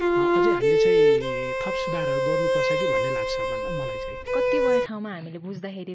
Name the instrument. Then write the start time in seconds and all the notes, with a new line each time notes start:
violin
0.00 F4
0.60 A4
1.20 C5
4.26 B4